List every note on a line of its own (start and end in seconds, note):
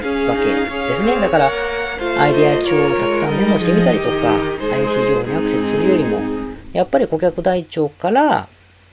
0.00 0.35 C#4
0.00 0.68 C#4
0.00 0.67 G#4
0.00 1.30 F5
0.35 0.68 D#4
0.68 1.01 C#4
0.68 1.34 G#4
0.68 1.97 C#5
1.02 1.33 C4
1.33 1.98 A#3
1.33 1.99 A#4
1.33 2.00 F#5
1.97 2.62 A3
1.97 3.28 F4
1.97 2.62 C5
1.97 2.32 F5
2.33 2.65 D#5
2.62 2.95 A#3
2.62 3.59 A#4
2.62 3.27 C#5
2.98 3.29 G#3
3.27 3.60 G3
3.27 5.23 D#4
3.27 4.57 D#5
3.59 3.92 F3
3.59 3.92 G#4
3.93 4.60 D#3
3.93 4.59 G4
4.58 5.24 G#3
4.58 5.26 G#4
4.58 5.24 C5
5.24 6.54 G#2
5.24 6.55 C4
5.24 6.57 D#4
5.24 6.54 G#4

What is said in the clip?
わけですね。だから、アイデア帳をたくさんメモしてみたりとか、怪しい情報にアクセスするよりも、やっぱり顧客台帳から